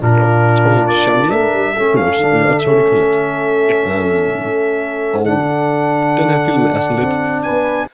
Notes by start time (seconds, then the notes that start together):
0.00 A#2 D4 F4 A#4
0.86 A#3 D5
1.30 A3 A#4 E5
1.53 G3
1.73 A3 C#4 A4
1.96 F5
2.17 D3 D4
2.59 C#4 E5
2.65 A3
5.24 D3 D4 F#5
6.54 D4
7.01 C4
7.43 B4 G#5
7.49 B3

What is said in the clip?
orden. hans fornavn Shamia, who knows, øh, og Tony Collette. Ja. Um, og den her film er sådan lidt,